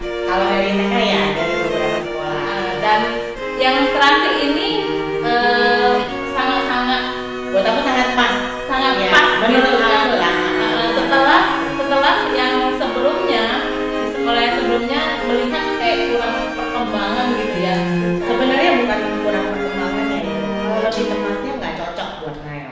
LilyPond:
<<
  \new Staff \with { instrumentName = "violin" } { \time 4/4 \tempo 4 = 89 d''4 dis''4 f''8 dis''8 d''4~ | d''4 c''4 ais'2 | b'4 cis''4 dis''2~ | dis''2 e''4 fis''4 |
gis''2. cis''4 | dis''4 f''2 g''4~ | g''4 gis''2 cis''4 | dis''4 f''4 dis''8. cis''16 b'4 | }
  \new Staff \with { instrumentName = "violin" } { \time 4/4 ais'2 c''4 ais'4~ | ais'4 gis'2 g'4 | gis'4 fis'2.~ | fis'4 b'4 cis''4 b'4~ |
b'4 cis''4 gis'4 ais'4 | gis'2 cis''8 c''8 ais'4 | dis''8 cis''8 c''2 ais'4 | gis'2 ais'4 gis'4 | }
  \new Staff \with { instrumentName = "viola" } { \time 4/4 f'4 g'4 f'2~ | f'4 dis'2.~ | dis'4 cis'4 b2~ | b4 fis'4 gis'4 fis'4 |
e'2 dis'4 f'4 | dis'4 cis'8 f'8 ais'8 gis'8 g'8 f'8 | dis'2 f'2 | dis'4 cis'4 ais4 dis'4 | }
  \new Staff \with { instrumentName = "cello" } { \time 4/4 ais4 g4 a4 ais4~ | ais4 c'8 cis'8 dis'4 dis4 | gis4 ais4 b2~ | b2 cis'4 dis'4 |
e'4 cis'4 c'4 ais4 | c'4 cis'8 c'8 ais4 dis'8 cis'8 | c'8 ais8 gis4 f4 ais4 | c'4 cis'4 g4 gis4 | }
>>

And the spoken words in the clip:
Kalau dari TK ya dari beberapa sekolah. Uh, dan yang terakhir ini eh, sangat-sangat Buat aku sangat pas. sangat Ya, pas menurut gitu kan. aku lah. Uh, uh, setelah setelah yang sebelumnya di sekolah yang sebelumnya melihat kayak kurang perkembangan gitu ya secara Sebenarnya bukan kurang perkembangan ya, Yun. Eh, lebih tepatnya nggak cocok buat Nail.